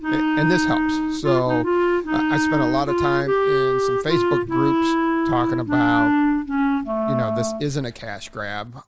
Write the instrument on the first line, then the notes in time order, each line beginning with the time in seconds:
clarinet
0.00 D#4
1.21 F4
1.46 D#4
1.63 F4
2.03 D#4
2.84 F4
3.24 G4
4.06 F4
4.46 E4
5.65 D4
6.45 C#4
6.83 A3